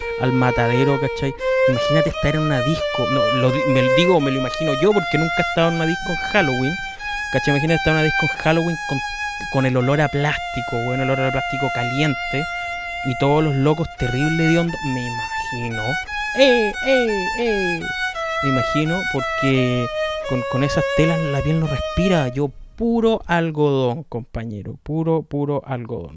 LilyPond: \new Staff \with { instrumentName = "violin" } { \time 4/4 \tempo 4 = 86 ais'2 c''8 d''8 dis''4 | d''4 c''4 dis''4 f''4 | g''2 gis''4 g''4 | gis''2 f''2~ |
f''1 | fis''4 a''4. fis''8 gis''4 | fis''8 a''8 gis''8 fis''8 e''4 fis''8 e''8 | dis''4 cis''2 dis''4 | }